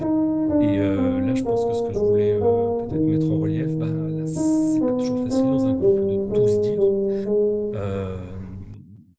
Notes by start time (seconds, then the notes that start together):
0.00 D#4
0.49 D4
0.96 C4
1.45 A#3
1.94 G#3
2.41 A#3
2.91 D#3
4.35 D#4
4.81 B3
5.30 C4
5.80 G3
6.30 G#3
6.77 G3
7.25 G#3